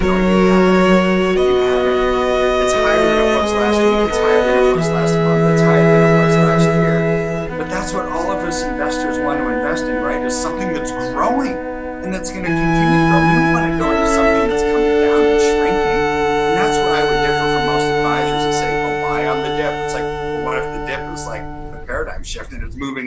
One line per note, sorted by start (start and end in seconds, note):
0.00 1.36 F#3
0.00 3.40 F#4
0.00 1.35 A#4
0.00 1.36 C#5
1.35 2.72 B3
1.35 13.79 B4
1.35 4.77 D#5
2.75 3.40 A3
3.40 4.08 G#3
3.40 4.09 G#4
4.10 4.74 B3
4.10 4.44 A4
4.44 4.78 F#4
4.74 7.47 E3
4.74 7.49 G#4
4.74 7.49 E5
7.48 12.42 B3
7.48 12.43 D#4
7.48 12.43 F#5
12.44 13.83 E3
12.44 14.46 E4
12.44 13.80 G#5
13.80 14.48 C#4
13.80 21.83 A4
13.80 14.48 E5
14.46 21.79 D4
14.46 15.85 D4
14.46 21.82 F#5
15.85 21.82 D3